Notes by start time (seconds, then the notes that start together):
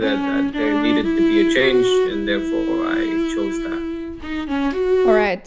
0.00 C#4
0.53 D4
1.04 E4
1.60 F#4
2.10 E4
4.22 D#4
4.47 C#4
4.72 F#4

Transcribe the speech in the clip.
that, that there needed to be a change, and therefore I chose that. All right.